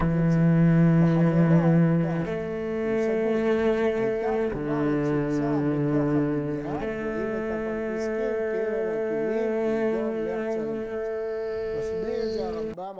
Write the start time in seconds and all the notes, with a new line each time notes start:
0.00 E3
2.25 A3
4.53 D3
6.80 A3